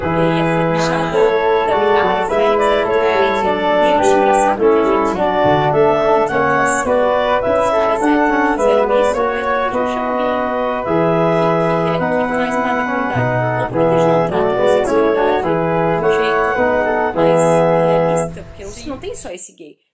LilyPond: <<
  \new Staff \with { instrumentName = "clarinet" } { \time 4/4 \tempo 4 = 105 b'2 cis''4 d''4 | e''8 d''8 cis''4 d''4 b'4 | a'4 d''4 e''4 fis''4 | d''4 e''4 fis''4 e''8 d''8 |
cis''4 dis''2 e''4~ | e''4 fis''2. | e''4 d''4 cis''4 b'4 | fis''2 e''2 | }
  \new Staff \with { instrumentName = "flute" } { \time 4/4 gis'2 a'2 | b'4 a'2 g'4 | e'4 fis'4 a'4 cis''4 | b'4. a'4. b'4 |
cis''4 b'2.~ | b'2.~ b'8 a'8 | gis'4 fis'4 e'8 fis'8 gis'4 | cis''4 b'8 a'8 gis'2 | }
  \new Staff \with { instrumentName = "trombone" } { \time 4/4 e'2. fis'4 | e'2 d'2 | cis'4 d'2 cis'4 | fis'4 e'4 d'8 cis'8 b4 |
fis'2. gis'4~ | gis'4 dis'8 e'4 cis'8 dis'4 | b4 a8 b8 cis'8 d'8 e'4~ | e'4 dis'4 b2 | }
  \new Staff \with { instrumentName = "tuba" } { \time 4/4 e2 a4 gis8 fis8 | gis4 a8 g8 fis4 g4 | a8 g8 fis8 d8 a4 ais4 | b4 cis'4 d'4 gis4 |
ais4 b2 e4~ | e4 b2 b,4 | e4 fis8 gis8 a4 e4 | a4 b4 e2 | }
>>